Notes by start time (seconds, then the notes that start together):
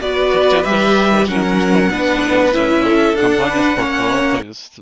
0.00 B3 F#4 B4 D5
0.63 G3 G4 E5
1.27 F#3 C#4 A#4 F#5
1.90 B3 D4 B4
2.52 C#4 E4 E5
2.84 A4
3.13 D4 F#5
3.20 D4
3.48 B4
3.77 A#3 C#4 C#5